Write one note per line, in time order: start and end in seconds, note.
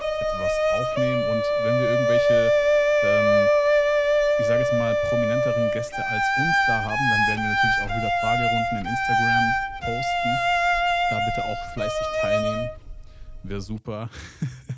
0.00 0.96 D#5
0.96 5.87 D5
5.92 6.88 G5
6.88 7.36 G#5
7.36 7.86 G5
7.88 8.83 F5
8.83 9.80 G5
9.80 11.77 F5
11.77 12.75 D#5